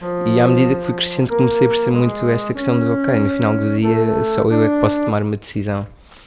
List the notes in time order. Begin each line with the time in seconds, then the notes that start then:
0.01 F3
1.29 A#3
1.92 G#3
2.53 C#4
3.82 A3
4.49 D4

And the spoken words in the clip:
E à medida que fui crescendo, comecei a perceber muito esta questão de, ok, no final do dia só eu é que posso tomar uma decisão,